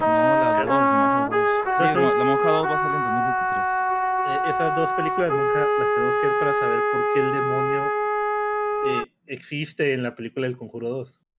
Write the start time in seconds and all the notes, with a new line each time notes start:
0.00 D#4
0.67 C#4
1.31 G#4
1.65 F#4
1.95 G#4
2.62 F#4
5.29 G#4